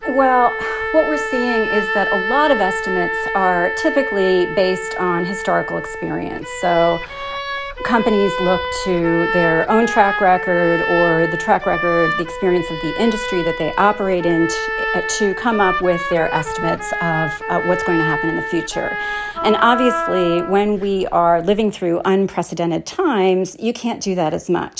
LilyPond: \new Staff \with { instrumentName = "oboe" } { \time 4/4 \tempo 4 = 93 a'1~ | a'1~ | a'2 b'4 cis''4 | b'2 a'4 gis'4 |
a'2 d''4 b'4~ | b'2 a'2 | d''8 cis''8 b'8 a'8 gis'4 a'4~ | a'4 gis'4 e'2 | }